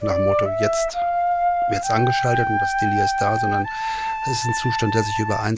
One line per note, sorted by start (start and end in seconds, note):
0.00 0.45 D5
0.45 0.90 E5
0.92 1.82 F5
1.82 3.63 G5
3.63 5.45 A5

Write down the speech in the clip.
nach dem Motto, jetzt wird's angeschaltet und das Delir ist da, sondern es ist ein Zustand, der sich über ein,